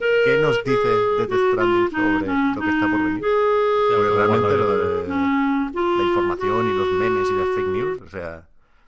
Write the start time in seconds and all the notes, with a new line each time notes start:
0.00 A#4
0.64 G#4
1.28 F#4
1.57 F4
1.91 D#4
2.23 C#4
2.57 D#4
3.19 G#4
5.06 C#4
5.73 F4
6.37 F#4